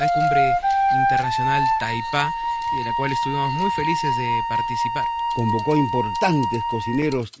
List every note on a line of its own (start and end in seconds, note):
0.00 0.60 F5
0.62 1.21 G5
1.21 1.79 A5
1.79 7.19 A#5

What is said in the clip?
a Cumbre Internacional Taipá, de la cual estuvimos muy felices de participar. Convocó importantes cocineros